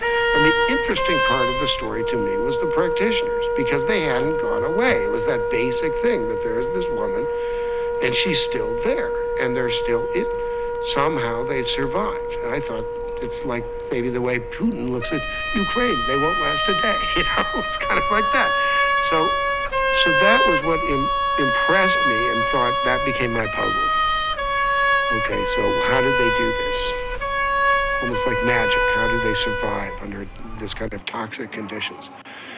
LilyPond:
\new Staff \with { instrumentName = "oboe" } { \time 4/4 \tempo 4 = 64 ais'4 c''4 ais'2~ | ais'1~ | ais'1~ | ais'1 |
dis''2. cis''4~ | cis''4 c''4 cis''2~ | cis''4 dis''4 cis''4 b'4~ | b'4 cis''4 b'2 | }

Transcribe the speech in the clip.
And the interesting part of the story to me was the practitioners because they hadn't gone away. It was that basic thing that there's this woman and she's still there and they're still in somehow they've survived. And I thought it's like maybe the way Putin looks at Ukraine. They won't last a day. You know, it's kind of like that. So, so that was what Im- impressed me and thought that became my puzzle. Okay, so how did they do this? It's almost like magic. How did they survive under this kind of toxic conditions?